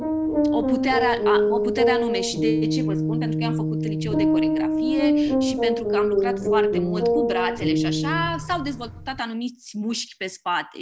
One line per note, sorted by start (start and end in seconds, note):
0.00 0.29 D#4
0.33 0.61 D4
0.61 0.91 C4
0.92 1.18 A#3
1.18 1.76 G#3
1.76 2.33 A#3
2.33 4.08 D#3
4.12 4.98 D#4
4.98 5.27 D4
5.29 5.58 C4
5.58 5.84 A#3
5.84 6.11 G#3
6.11 6.40 G3
6.44 6.71 G#3
6.71 6.99 F3
6.99 7.57 A#3
7.61 8.19 D#3